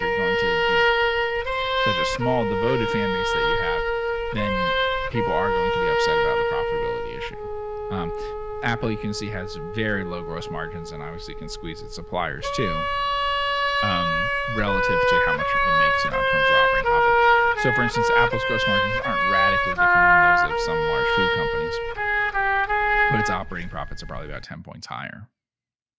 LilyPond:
\new Staff \with { instrumentName = "oboe" } { \time 4/4 \tempo 4 = 82 ais'2 c''4 ais'4~ | ais'2 c''4 ais'4~ | ais'2 gis'2~ | gis'1~ |
gis'4 cis''2. | b'4 cis''4 c''4 ais'4 | gis'8 ais'8 c''4 cis''4 f'4 | ais'2 gis'8 g'8 gis'4 | }